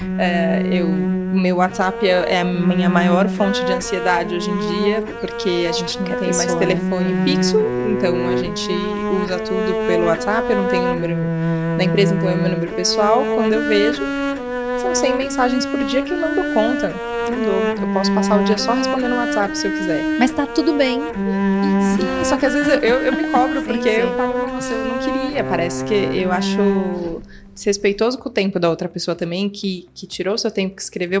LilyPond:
\new Staff \with { instrumentName = "cello" } { \time 4/4 \tempo 4 = 71 fis2 ais4 fis4 | b8 ais8 gis4 ais4 b4 | fis4 b,4 gis4 a4 | b4 e2 a4 |
d'8 cis'8 b4 cis'4 d'4 | ais8 a8 g4 c'8 d'8 dis'4 | ais4 g4 c'8 d'8 dis'4 | b4 c'4 c4 g4 | }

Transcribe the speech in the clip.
é, eu, meu WhatsApp é, é a minha maior fonte de ansiedade hoje em dia, porque a gente não Qualquer tem mais pessoa, né? telefone Tem. fixo, então a gente usa tudo pelo WhatsApp, eu não tenho o número da empresa, então é o meu número pessoal. Quando eu vejo, são 100 mensagens por dia que eu não dou conta. Não dou. Eu posso passar o dia só respondendo no WhatsApp se eu quiser. Mas tá tudo bem. E sim, só que às vezes eu, eu me cobro, Sim, porque sim. eu falo, nossa, eu não queria. Parece que eu acho desrespeitoso com o tempo da outra pessoa também, que, que tirou seu tempo, que escreveu